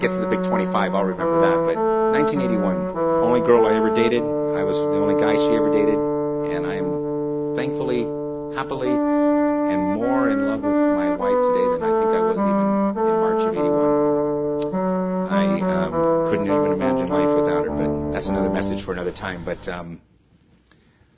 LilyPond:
\new Staff \with { instrumentName = "bassoon" } { \time 4/4 \tempo 4 = 102 fis2 e4 a4 | fis4 e4 a4 d4~ | d1~ | d2. d'4~ |
d'4 cis'4 d'4 b4 | a4 g4 a4 d4~ | d4 fis4 g8 fis8 e4 | d8 c8 d4 d,4 g,4 | }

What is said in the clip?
gets to the big 25, I'll remember that. But 1981, only girl I ever dated. I was the only guy she ever dated. And I am thankfully, happily, and more in love with my wife today than I think I was even in March of 81. I um, couldn't even imagine life without her, but that's another message for another time. But um,